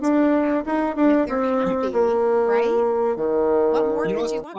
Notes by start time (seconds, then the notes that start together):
0.00 D4
0.65 D#4
0.95 D4
1.28 C4
1.92 A#3
3.16 D#3